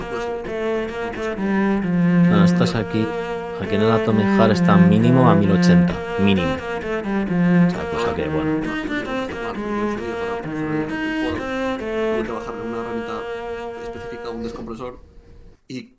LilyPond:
\new Staff \with { instrumentName = "cello" } { \time 4/4 \tempo 4 = 132 ais4 a4 ais8 a8 g4 | f2 ais2 | a4 g4 f4 e4 | f4 ais4 c'8 ais8 a8 g8 |
f4 ais4 dis4 dis'8 d'8 | c'8 ais8 gis4 ais4 dis4 | dis'4 c'4 a4 ais4~ | ais1 | }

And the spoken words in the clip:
no puedes editarlo, no puedes cambiarlo. Y no, estás día... aquí. Aquí en el Atomic Heart está mínimo a 1080. Mínimo. O sea, cosa ver, que, bueno. No, no, tiene por qué estar mal, pero yo en su día, para utilizar el, el Fallout, tuve que bajarme una herramienta específica, un descompresor, y